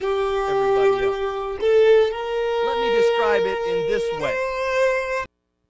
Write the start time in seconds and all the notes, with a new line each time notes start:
0.00 G4
1.60 A4
2.11 A#4
4.20 C5